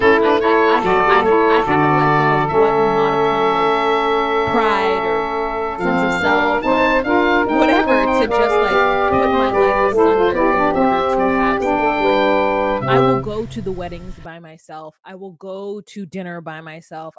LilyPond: <<
  \new Staff \with { instrumentName = "oboe" } { \time 4/4 \tempo 4 = 145 a'8 b'8 cis''4 d''4 cis''4 | d''2 e''2~ | e''1~ | e''2 f''2 |
a''4 f''4 g''4 gis''8 g''8 | f''2 dis''4 d''4 | c''4 d''4 e''4 d''4 | g''2. e''4 | }
  \new Staff \with { instrumentName = "saxophone" } { \time 4/4 e'4 a'2.~ | a'1~ | a'1~ | a'2. ais'4 |
c''4 ais'2 c''4 | d''2~ d''8 c''8 b'4 | a'4 g'2.~ | g'8 a'8 b'2 g'4 | }
  \new Staff \with { instrumentName = "saxophone" } { \time 4/4 cis'8 d'8 e'4 fis'4 e'4 | fis'2 cis'2~ | cis'1~ | cis'2 c'4 d'4 |
dis'4 f'4 dis'2 | ais'8 gis'8 g'2. | e'8 f'8 e'8 d'8 c'2 | d'2. c'4 | }
  \new Staff \with { instrumentName = "tuba" } { \time 4/4 a2 fis8 g8 a4 | d2 a2~ | a1~ | a2 f4 ais4 |
c'4 d'4 dis'4 c'4 | ais4 b4 c'4 g4 | a4 b4 c'2 | b8 a8 g2 c4 | }
>>